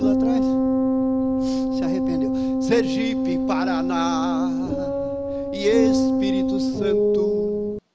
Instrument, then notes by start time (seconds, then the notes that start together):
tuba
0.00 C4
4.67 C#4
5.70 C4
6.74 G#3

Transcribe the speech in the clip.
lá atrás. Se arrependeu. Sergipe, Paraná e Espírito Santo.